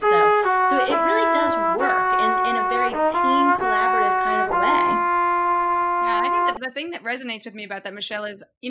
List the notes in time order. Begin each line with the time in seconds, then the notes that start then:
0.02 G#4
0.44 F#4
0.91 E4
1.79 F#4
2.93 D#4
3.14 F4
3.59 F#4
4.52 F4